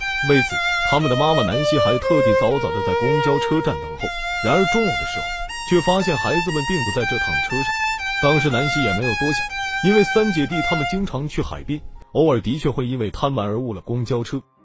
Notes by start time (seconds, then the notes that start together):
0.00 G5
0.49 F5
1.00 D#5
1.51 D5
2.02 C5
2.50 A#4
3.99 F5
5.48 A#5
6.00 A5
6.48 A#5
7.00 G5
7.49 A5
7.98 G5
8.51 F5
9.01 G#5
9.49 G5
10.50 F5